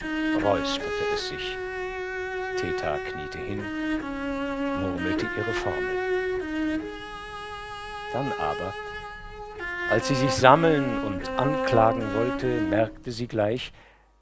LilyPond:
\new Staff \with { instrumentName = "cello" } { \time 4/4 \tempo 4 = 150 dis'4 cis'4 gis'4 fis'4~ | fis'1~ | fis'4 dis'4 cis'2~ | cis'8 dis'8 f'4 fis'2 |
dis'4 gis'2.~ | gis'1 | f'4 c'4 cis'2 | c'2 cis'4 dis'4 | }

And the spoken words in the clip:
räusperte es sich. Theta kniete hin, murmelte ihre Formel. Dann aber, als sie sich sammeln und anklagen wollte, merkte sie gleich,